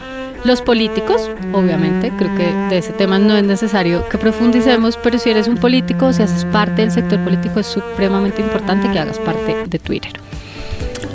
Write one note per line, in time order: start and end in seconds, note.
0.00 0.33 C4
0.37 0.66 B3
0.66 1.35 A3
1.38 2.07 F#3
2.08 2.75 G3
2.75 3.44 A3
3.44 4.13 A#3
4.14 4.82 A3
4.82 5.50 A#3
5.51 7.58 F3
7.59 8.28 A#3
8.29 8.62 A3
8.62 8.96 G3
8.98 9.66 A3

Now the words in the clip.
Los políticos, obviamente, creo que de ese tema no es necesario que profundicemos, pero si eres un político, si haces parte del sector político, es supremamente importante que hagas parte de Twitter.